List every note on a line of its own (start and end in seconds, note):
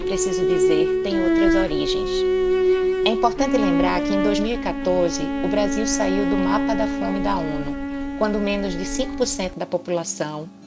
0.00 1.11 F#4
1.11 1.67 E4
1.68 3.36 F#4
3.36 3.93 C#4
3.93 4.49 D4
4.52 9.53 C#4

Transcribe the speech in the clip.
preciso dizer, tem outras origens. É importante lembrar que em 2014 o Brasil saiu do mapa da fome da ONU, quando menos de 5% da população,